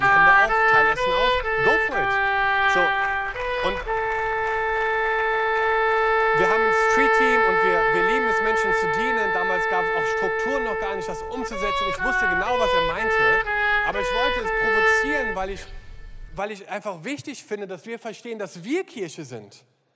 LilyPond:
\new Staff \with { instrumentName = "oboe" } { \time 4/4 \tempo 4 = 125 g'4 a'4 b'4 a'4 | g'2. b'4 | a'1~ | a'1~ |
a'1~ | a'1 | cis''4 fis'4 b'4 a'4 | gis'4 b'4 a'2 | }